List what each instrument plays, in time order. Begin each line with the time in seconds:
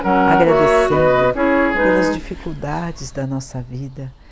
0.00 bassoon F#3, clarinet C#4, oboe A#4, flute F#5
0.44 bassoon A#3, clarinet F#4, oboe C#5, flute E5
0.89 bassoon B3, oboe B4, flute D#5
1.34 bassoon C#4, clarinet E4, oboe G#4, flute C#5
1.73 bassoon G#3, clarinet D#4, flute B4